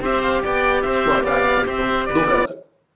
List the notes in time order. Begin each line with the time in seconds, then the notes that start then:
0.00 C4 G4 C5 E5
0.21 F5
0.42 B3 D5 G5
0.81 C4 C5 E5
1.23 B3 D5 F5
1.66 C4 C5 E5
2.05 B4 D5
2.11 B3
2.27 F4 D5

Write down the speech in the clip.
melhor. Discordar de posição do Brasil.